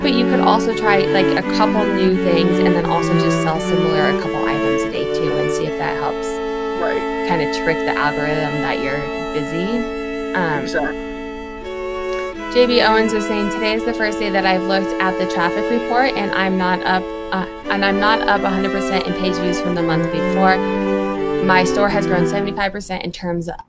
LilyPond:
<<
  \new Staff \with { instrumentName = "violin" } { \time 4/4 \tempo 4 = 85 fis'4 a'4 b'4 a'4 | cis''4 d''4 cis''4 d''4 | e''1~ | e''1~ |
e''8 cis''4 e''2 cis''8~ | cis''1~ | cis''4 d''4 e''4 d''4 | c''4 b'4 a'4 g'4 | }
  \new Staff \with { instrumentName = "violin" } { \time 4/4 cis'4 fis'8 e'8 d'8 e'8 fis'4 | g'4 a'2.~ | a'1~ | a'1~ |
a'4. b'8 a'8 b'4 a'8~ | a'1~ | a'4 g'2.~ | g'8 a'4 g'4 fis'8 e'4 | }
  \new Staff \with { instrumentName = "viola" } { \time 4/4 a4. cis'8 b4 cis'8 d'8 | e'4 fis'4 e'4 fis'4 | cis'1~ | cis'1~ |
cis'8 fis'4 e'2~ e'8~ | e'1~ | e'4 d'4 c'4 d'4 | e'8 d'2 c'8 b4 | }
  \new Staff \with { instrumentName = "cello" } { \time 4/4 fis4 d4 g4 fis4 | e4 fis8 g8 a4 d4 | a1~ | a1~ |
a4. gis2 a8~ | a1~ | a4 b4 c'4 b4 | e8 fis8 g4 d4 e4 | }
>>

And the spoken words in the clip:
but you could also try like a couple new things and then also just sell similar a couple items a day too and see if that helps. Right. Kind of trick the algorithm that you're busy. Um, exactly. JB Owens is saying today is the first day that I've looked at the traffic report and I'm not up uh, and I'm not up 100% in page views from the month before. My store has grown 75% in terms